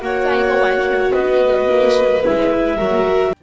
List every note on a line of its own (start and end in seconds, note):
0.00 1.12 A#3
0.00 2.22 F#4
0.00 1.12 C#5
0.00 1.11 F#5
1.11 1.68 B3
1.11 2.76 B4
1.11 2.22 D#5
1.68 2.23 A#3
2.23 2.78 G#3
2.23 2.79 E4
2.23 3.33 E5
2.76 3.33 F#3
2.76 3.33 F#4
2.76 3.31 A#4